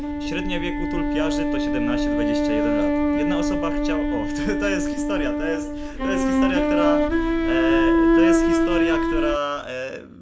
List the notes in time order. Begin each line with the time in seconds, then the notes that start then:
0.00 D4
5.98 C4
6.54 D4
7.10 E4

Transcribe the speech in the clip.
Średnia wieku tulpiarzy to 17-21 lat. Jedna osoba chciała... O, to, to jest historia, to jest, to jest historia, która... E, to jest historia, która e,